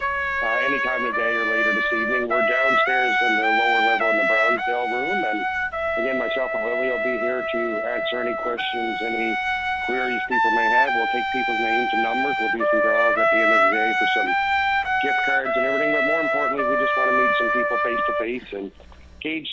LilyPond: \new Staff \with { instrumentName = "trumpet" } { \time 4/4 \tempo 4 = 105 cis''2 d''2 | e''4 fis''4 g''4 e''4 | fis''2 e''2~ | e''2. fis''4~ |
fis''2 a''4 g''4~ | g''2 d''4 e''4 | fis''4 g''4 fis''4 e''4~ | e''4 d''2. | }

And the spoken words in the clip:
uh, any time of day or later this evening. We're downstairs in the lower level in the Brownsdale room, and again, myself and Lily will be here to answer any questions, any queries people may have. We'll take people's names and numbers. We'll do some draws at the end of the day for some gift cards and everything. But more importantly, we just want to meet some people face to face and gauge